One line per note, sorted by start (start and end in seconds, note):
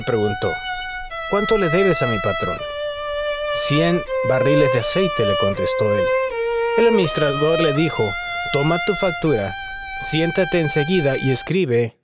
0.00 1.10 F#5
1.10 2.58 E5
2.58 4.06 D5
4.07 4.79 C5
4.79 5.54 D5
5.55 6.29 C5
6.29 7.03 A#4
7.03 7.76 D#5
7.76 9.24 F5
9.26 11.48 G5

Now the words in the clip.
preguntó, ¿cuánto le debes a mi patrón? Cien barriles de aceite, le contestó él. El administrador le dijo, toma tu factura, siéntate enseguida y escribe